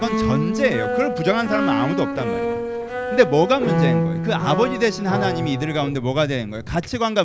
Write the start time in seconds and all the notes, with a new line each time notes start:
0.00 A3
0.70 B3
1.44 C#4
2.19 A#3
2.89 B3
3.65 E3
4.39 F#3
5.10 B2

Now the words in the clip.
건 전제예요. 그걸 부정한 사람은 아무도 없단 말이야. 근데 뭐가 문제인 거예요? 그 아버지 되신 하나님이 이들 가운데 뭐가 되는 거예요? 가치관과